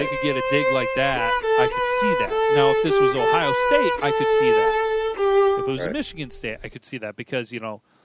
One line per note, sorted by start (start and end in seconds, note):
0.00 1.14 C5
1.16 1.42 B4
1.42 1.71 A4
1.71 2.28 B4
2.29 2.86 A4
2.87 3.16 G4
3.18 3.41 A4
3.41 3.98 B4
4.01 5.15 A4
5.17 5.74 G4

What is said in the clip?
they could get a dig like that, I could see that. Now, if this was Ohio State, I could see that. If it was right. Michigan State, I could see that because you know